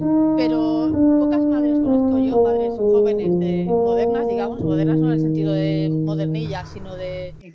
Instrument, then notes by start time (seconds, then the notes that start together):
tuba
0.00 D#4
0.93 D4
1.84 C4
2.31 A#3
2.76 G#3
3.22 F3
3.66 A#3
4.60 D#3